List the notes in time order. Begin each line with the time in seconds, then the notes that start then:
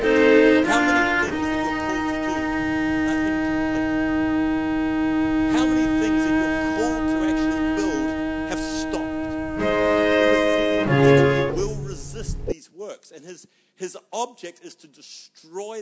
0.00 C4 D#4 A4 C5
0.63 D4 F4 A#4 F5
1.27 D#4 G5
2.59 D#3
9.58 G#3 C5 D#5
10.86 C#3 F4 G#4 C#5